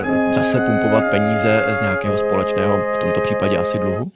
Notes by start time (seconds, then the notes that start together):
0.00 C4 G#4 D#5 G#5
0.54 F#5
1.02 C#4 F5
1.53 C#5
2.03 G#3 C5 D#5